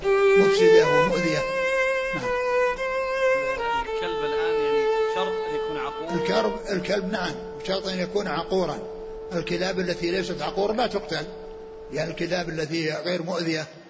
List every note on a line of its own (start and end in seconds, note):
0.03 0.56 G4
0.56 0.82 A4
0.82 1.10 B4
1.10 2.20 C5
2.21 2.76 B4
2.76 3.57 C5
3.57 3.84 A#4
3.86 6.06 A4
6.06 6.60 A#4
6.60 12.64 A4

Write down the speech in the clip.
مفسدة ومؤذية. نعم. الكلب الآن يعني شرط أن يكون عقور؟ الكلب, الكلب نعم. شرط أن يكون عقورا. الكلاب التي ليست عقور لا تقتل. يعني الكلاب التي غير مؤذية